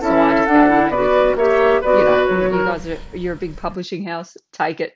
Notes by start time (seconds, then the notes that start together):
0.00 C#4 E4 A4 E5
0.45 D4 F#5
0.68 E4
0.89 B3 F#4 B4 D5
1.35 A#3 G4 C#5 E5
1.80 B3 F#4 B4 D5
2.04 B2
2.25 F#3 C#5
2.51 A#4